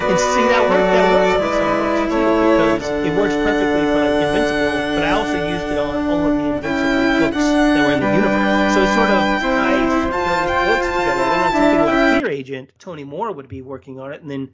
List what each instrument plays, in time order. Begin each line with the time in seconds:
0.00 bassoon B3, cello F#4, flute B4, violin D5
0.67 bassoon F#3, flute A4
1.38 bassoon G#3, cello E4, flute B4
2.08 bassoon A3, flute A4, violin C#5
2.78 bassoon D3, cello D4, violin F#5
5.92 bassoon D4
6.61 bassoon C#4, cello E4, violin G5
7.32 bassoon D4, cello D4, violin F#5
8.00 bassoon G3, flute B4, violin G5
9.39 bassoon C4, cello E4, flute C5
10.10 bassoon F4, cello F4, violin A5
10.47 violin G5
10.82 violin A5
11.16 bassoon E4
11.50 bassoon D4, cello E4, flute E5
11.86 bassoon C#4, violin G5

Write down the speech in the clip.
And see, that work, that works on some books too, because it works perfectly for like Invincible, but I also used it on all of the Invincible books that were in the universe. So it sort of ties those books together. Then on something like Fear Agent, Tony Moore would be working on it, and then